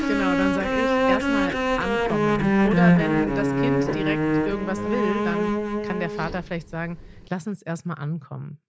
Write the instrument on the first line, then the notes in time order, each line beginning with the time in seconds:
cello
0.00 C#4
0.63 C4
1.20 C#4
1.53 C4
1.81 A#3
2.10 G#3
2.41 G3
2.71 F3
2.99 D#3
3.27 C#3
3.91 D#3
4.49 G#3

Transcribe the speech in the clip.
Genau, dann sage ich erstmal ankommen. Oder wenn das Kind direkt irgendwas ja. will, dann kann der Vater vielleicht sagen, lass uns erstmal ankommen.